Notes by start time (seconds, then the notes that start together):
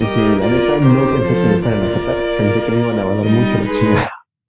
0.00 G3 G4 A#4 D#5
0.20 A3
0.38 A#3 F4 D5
0.79 D#3 G4 C5
1.21 F3 F4 A4
1.61 A#2 A#4 D5
2.00 A#3
3.22 G3 D#4 D#5
3.64 G#3 G#4 B4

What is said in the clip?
Sí, la neta no pensé que me fueran a aceptar. Pensé que me iban a mandar mucho la chingada.